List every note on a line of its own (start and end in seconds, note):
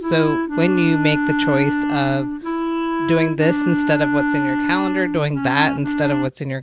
0.00 0.48 E4
0.48 2.41 D4
2.41 3.37 E4
3.37 5.30 D4
5.31 5.79 C#4
5.80 6.29 D4